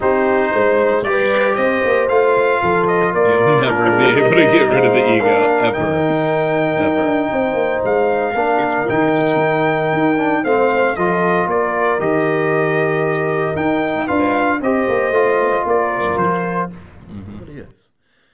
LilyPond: <<
  \new Staff \with { instrumentName = "trumpet" } { \time 4/4 \tempo 4 = 115 c''2 d''4 dis''4 | f''4. dis''8 d''4 ais'4 | dis''4 f''2 g''4~ | g''2. f''4~ |
f''4 g''2. | f''4 dis''4 d''4 dis''4~ | dis''2 g''4 f''4 | dis''2 d''4 c''4 | }
  \new Staff \with { instrumentName = "horn" } { \time 4/4 g'4 c''4 b'4 c''4~ | c''4 a'4 ais'4 f'4 | ais'4 c''4 ais'2~ | ais'2 c''2 |
ais'1 | c''4 a'4 ais'2~ | ais'2. b'4 | c''2 ais'2 | }
  \new Staff \with { instrumentName = "trombone" } { \time 4/4 dis'2 g'2 | f'2. d'4 | dis'2 d'4 dis'4~ | dis'1 |
d'4 dis'2~ dis'8 d'8 | c'4 f'2 g'4~ | g'2 dis'4 f'4 | g'4 f'2. | }
  \new Staff \with { instrumentName = "tuba" } { \time 4/4 c'4 gis4 g4 c'8 ais8 | a4 f4 ais4. gis8 | g4 gis4 ais4 dis4~ | dis4 dis'8 d'8 c'8 ais8 gis4 |
ais4 dis2 dis'4 | a4 f4 ais4 dis4~ | dis2 dis'4 d'4 | c'8 ais8 a4 ais4 f4 | }
>>